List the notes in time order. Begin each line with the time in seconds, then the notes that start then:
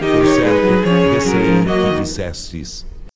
0.00 D#3 D#4 G4 D#5
0.24 C#5
0.42 G#3 G#4 B4
0.62 F#3
0.84 F3 C#4 C#5
1.04 C#3
1.25 F#3 A#4
1.45 F3
1.64 F#3 A#3 F#4 D#5
1.89 D#3